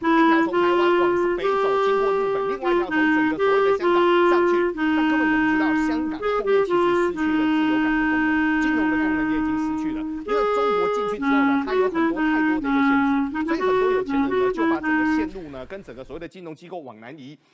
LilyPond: \new Staff \with { instrumentName = "clarinet" } { \time 4/4 \tempo 4 = 126 e'4 f'2 g'4~ | g'4. f'8 dis'4 g'4 | f'2 dis'2~ | dis'4 gis'8 g'8 f'4 dis'4~ |
dis'1~ | dis'4. gis'2 cis'8~ | cis'8 fis'8 e'8 dis'4 cis'4. | dis'16 e'16 fis'4 cis'8 fis'8 e'8 dis'4 | }